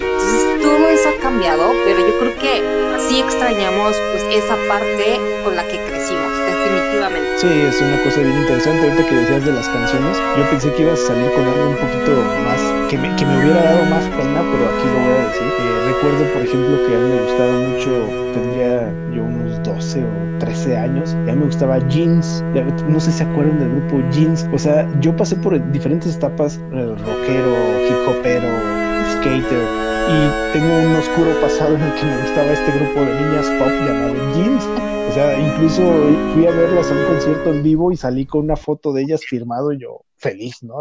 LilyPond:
<<
  \new Staff \with { instrumentName = "violin" } { \time 4/4 \tempo 4 = 51 ais'8 c''8 cis''4 dis''2~ | dis''4 e''4 fis''4 gis''4 | fis''8 e''8 dis''4 e''4 fis''4 | e''2 dis''2 |
e''1~ | e''2. dis''4 | e''4 fis''2 gis''4 | e''4 dis''2 cis''4 | }
  \new Staff \with { instrumentName = "violin" } { \time 4/4 fis'8 gis'8 ais'4 gis'8 ais'8 c''4~ | c''4 cis''4 b'2 | cis''4 b'2 ais'4 | b'4 cis''4 b'2~ |
b'1~ | b'1~ | b'4 cis''4 b'8 a'8 gis'4~ | gis'2~ gis'8 fis'8 f'4 | }
  \new Staff \with { instrumentName = "viola" } { \time 4/4 dis'4 f'4 dis'4 gis'4~ | gis'2 fis'4 e'4 | cis'4 fis'4 b8 cis'8 dis'4 | cis'8 b8 fis'2. |
gis'1~ | gis'2. fis'4 | e'2 dis'2 | cis'2 c'4 gis4 | }
  \new Staff \with { instrumentName = "cello" } { \time 4/4 dis'4 ais4 c'4 gis4~ | gis4 cis'4 dis'4 e'4 | ais4 b4 gis4 fis4 | gis4 ais4 b4 b,4 |
e1~ | e2. b4 | gis4 a4 b4 c'4 | cis'4 gis4 gis,4 cis4 | }
>>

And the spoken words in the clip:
Entonces, todo eso ha cambiado, pero yo creo que sí extrañamos pues esa parte con la que crecimos, definitivamente. Sí, es una cosa bien interesante. Ahorita que decías de las canciones, yo pensé que ibas a salir con algo un poquito más, que me, que me hubiera dado más pena, pero aquí lo voy a decir. Eh, recuerdo, por ejemplo, que a mí me gustaba mucho, tendría yo unos 12 o 13 años, y a mí me gustaba Jeans. No sé si se acuerdan del grupo Jeans. O sea, yo pasé por diferentes etapas, eh, rockero, hip hopero, skater. Y tengo un oscuro pasado en el que me gustaba este grupo de niñas pop llamado Jeans. O sea, incluso fui a verlas a un concierto en vivo y salí con una foto de ellas firmado, y yo feliz, ¿no?